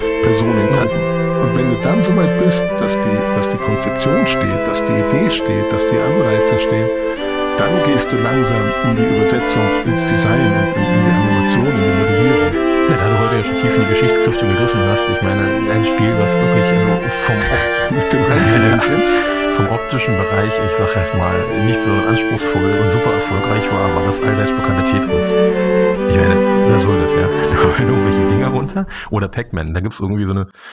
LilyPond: <<
  \new Staff \with { instrumentName = "violin" } { \time 4/4 \tempo 4 = 67 c''2 d''2 | e''2 c''2 | d''4 e''4 f''4 g''4 | a''4 f''4 e''4 f''4 |
g''4. f''4. g''4 | a''8 g''8 f''8 e''2~ e''8 | g''4 f''2 e''4 | d''8 c''8 b'4 a'4 g'4 | }
  \new Staff \with { instrumentName = "violin" } { \time 4/4 a'8 b'8 c''2 b'4 | c''4 b'4 a'2 | g'2 a'8 b'8 c''4~ | c''4 a'4 g'4 a'4 |
d''4 c''2~ c''8 d''8 | e''4 d''4 cis''2~ | cis''4 a'4 g'2 | a'4 g'4. fis'8 d'4 | }
  \new Staff \with { instrumentName = "viola" } { \time 4/4 e'4 g'4 a'4 g'4~ | g'4 e'2. | d'4 c'4. d'8 e'4 | d'4 c'8 d'8 e'8 g'8 c'8 f'8~ |
f'4 e'4 a'4 ais'4 | a'8 e'8 f'8 g'8 a'2 | e'4 d'2 c'4 | a4 b8. c'16 d'8 a8 b4 | }
  \new Staff \with { instrumentName = "cello" } { \time 4/4 a4 e4 f4 g4 | c4 gis4 a2 | b4 c'4 a4 e4 | f8 g8 a8 ais8 c'8 ais8 a4 |
ais4 c'4 f4 f'4 | cis'4 d'4 a2~ | a4 d'4 b4 c'4 | fis4 g4 d4 g4 | }
>>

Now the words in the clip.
Personengruppen. Na und wenn du dann soweit bist, dass die, dass die Konzeption steht, dass die Idee steht, dass die Anreize stehen, dann gehst du langsam in die Übersetzung, ins Design und in, in die Animation, in die Modellierung. Na, da du heute ja schon tief in die Geschichtskräfte gegriffen hast, ich meine, ein Spiel, was wirklich, also vom mit dem ja, vom optischen Bereich, ich sag erst mal, nicht besonders anspruchsvoll und super erfolgreich war, war das allseits bekannte Tetris. Ich meine, was soll das, ja? Da fallen irgendwelche Dinger runter. Oder Pac-Man, da gibt's irgendwie so eine,